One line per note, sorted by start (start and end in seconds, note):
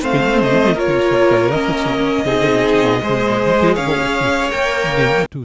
0.00 0.75 A3
0.00 0.75 C4
0.00 0.73 C5
0.00 0.41 F5
0.42 0.78 D#5
0.73 2.25 A#3
0.73 1.51 F4
0.73 2.23 A#4
0.73 1.51 C#5
1.51 2.25 C#4
1.51 3.75 D#5
2.25 3.00 C4
2.25 3.00 D#4
2.25 3.01 G#4
3.02 3.77 G#3
3.02 4.50 G#4
3.02 3.74 C5
3.74 4.52 C#4
3.74 5.24 C#5
3.74 4.50 F5
4.50 5.26 A#3
4.50 5.25 A#4
4.50 5.26 G5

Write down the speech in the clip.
spændende udvikling, som der er for tiden på valutamarkederne. Og nu der, hvor du, nu nævner du